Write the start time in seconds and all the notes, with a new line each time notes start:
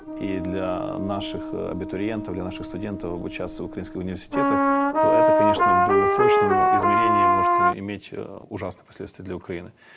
0.00 D#4
4.32 C#4
4.94 D#4
5.58 F4
5.89 G4
6.19 G#4
6.49 F#4
6.82 F4